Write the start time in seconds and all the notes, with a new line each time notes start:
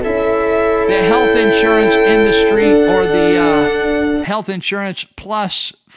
0.00 C#4 E4 A4 E5
0.87 G5
2.55 D4 F#5